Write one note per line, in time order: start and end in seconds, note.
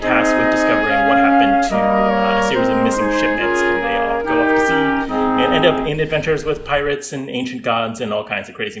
0.00 0.85 C4
0.00 0.85 D#4
0.00 1.69 G#4
0.00 0.85 D#5
0.85 1.69 C#4
0.85 1.69 F5
1.69 2.53 G3
1.69 2.53 A#3
1.69 2.96 A#4
1.69 2.09 D#5
2.09 2.51 C#5
2.53 3.37 G#3
2.53 2.96 C4
2.53 3.38 C5
2.96 3.37 D#4
2.96 4.24 G#4
3.37 4.22 C#3
3.37 3.79 F4
3.37 5.09 A#4
3.80 4.22 A#3
4.23 5.07 D#3
4.23 4.65 D#4
4.23 5.07 G4
4.66 5.06 C#4
5.06 5.92 G#2
5.06 5.91 C4
5.06 5.92 D#4
5.06 5.93 G#4